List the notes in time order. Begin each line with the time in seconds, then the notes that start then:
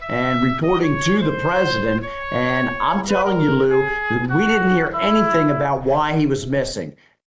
0.00 E5
0.62 D#5
0.82 C#5
1.20 C5
2.01 C#5
3.08 B4
3.25 A#4
3.69 G#4
4.28 F#4
4.92 E4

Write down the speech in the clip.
and reporting to the president. And I'm telling you, Lou, we didn't hear anything about why he was missing.